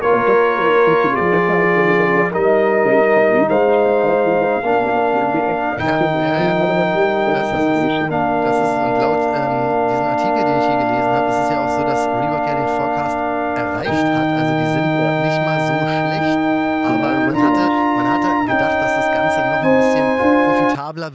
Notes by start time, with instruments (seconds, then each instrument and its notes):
0.00 tuba A#3, trombone F4, horn A#4, trumpet C#5
1.14 tuba F3, horn G#4, trumpet D5
2.31 tuba G3, trombone D#4, horn A#4, trumpet D#5
3.48 tuba G#3, horn C5, trumpet F5
4.62 tuba A#3, trombone D4, horn A#4
5.77 tuba D#3, trombone D#4, trumpet G5
6.36 tuba F3
6.93 tuba G3
7.51 tuba D#3
8.07 tuba A#3, trombone D4, trumpet F5
13.84 tuba D#3, trombone D#4, trumpet G5
16.16 tuba D#4
17.32 tuba D4, trombone F4, trumpet A#5
18.45 tuba C#4, trombone D#4, trumpet G5
19.61 tuba C4, horn C5, trumpet G#5
20.17 tuba D4, trombone F4